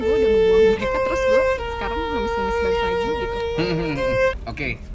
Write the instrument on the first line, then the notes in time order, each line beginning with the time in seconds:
violin
0.00 A4
0.80 C5
1.58 A#4
3.95 C5